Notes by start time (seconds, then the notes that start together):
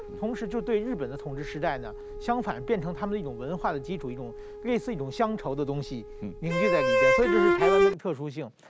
0.00 G#4
6.50 C5
7.24 F4
7.59 G4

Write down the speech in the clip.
同时就对日本的统治时代呢，相反变成他们的一种文化的基础，一种类似一种乡愁的东西凝聚在里边，所以这是台湾的特殊性。